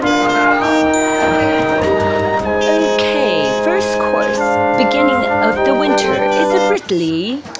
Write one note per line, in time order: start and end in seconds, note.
0.00 0.60 D4
0.00 0.57 F4
0.00 2.43 A#4
0.00 0.60 F5
0.57 4.32 D#4
0.57 1.80 D#4
0.57 1.80 G5
1.80 2.41 G3
1.80 2.41 A#5
2.41 5.55 G#3
2.41 5.85 C5
2.41 4.39 G#5
4.35 4.95 D4
4.35 5.55 F5
4.95 5.25 C4
5.28 5.55 D4
5.55 6.75 G3
5.55 5.86 D#4
5.55 6.45 G5
5.85 6.02 D4
5.85 6.00 B4
6.00 6.17 C4
6.00 6.15 A4
6.17 6.76 D4
6.17 6.76 B4
6.49 6.76 F5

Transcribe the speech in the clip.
Okay, first course. Beginning of the winter. Is it Ridley?